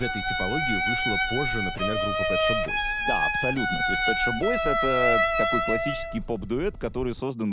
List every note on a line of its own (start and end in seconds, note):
0.00 1.76 F#5
1.79 2.67 D#5
2.67 3.55 G#5
3.56 4.42 F#5
4.42 6.18 E5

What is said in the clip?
этой типологии вышла позже, например, группа Pet Shop Boys? Да, абсолютно. То есть Pet Shop Boys— это такой классический поп-дуэт, который создан